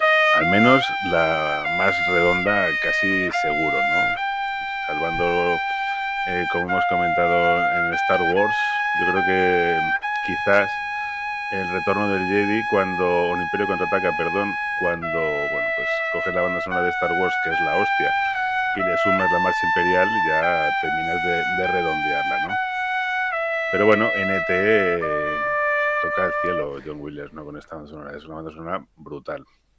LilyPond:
\new Staff \with { instrumentName = "trumpet" } { \time 4/4 \tempo 4 = 72 dis''8 f''8 g''4 f''4 dis''4 | f''4 g''2. | f''4. g''8 gis''4 g''4 | gis''1~ |
gis''2 e''2 | fis''4 g''4 fis''8 e''8 a''4~ | a''8 g''8 fis''4 g''4 fis''4 | e''2 d''2 | }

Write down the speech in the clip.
al menos la más redonda, casi seguro, ¿no? Salvando, eh, como hemos comentado en Star Wars, yo creo que quizás el retorno del Jedi cuando, o el Imperio contraataca, perdón, cuando, bueno, pues coges la banda sonora de Star Wars, que es la hostia, y le sumas la marcha imperial, ya terminas de, de redondearla, ¿no? Pero bueno, en ET eh, toca el cielo John Williams, ¿no? Con esta banda sonora, es una banda sonora brutal.